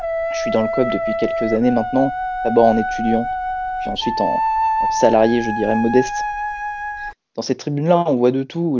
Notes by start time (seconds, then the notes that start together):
0.00 E5
1.60 F#5
3.99 A5
5.14 G#5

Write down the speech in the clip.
Je suis dans le COP depuis quelques années maintenant, d'abord en étudiant, puis ensuite en, salarié, je dirais modeste. Dans cette tribune-là, on voit de tout.